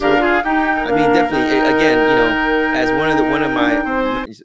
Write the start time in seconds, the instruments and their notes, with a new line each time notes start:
0.00 bassoon D4, clarinet G4, oboe A#4, flute F5
0.19 clarinet F4, oboe G#4
0.43 bassoon D#4, clarinet D#4, oboe G4, flute G5
0.76 oboe A#4
0.86 bassoon A#3, clarinet D4, flute F5
1.28 bassoon D#3, clarinet D#4, flute G5
2.99 bassoon D#4
3.54 bassoon D4
3.85 bassoon C4, oboe C5
4.03 flute G#5